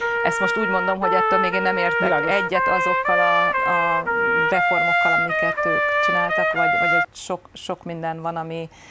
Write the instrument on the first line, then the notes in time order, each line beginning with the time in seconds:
trumpet
0.00 A#4
1.02 A4
1.51 A#4
2.53 C5
3.04 D5
3.53 C5
4.06 A#4
4.53 F5
5.28 D#5
5.56 D5
6.28 D#5
6.55 F5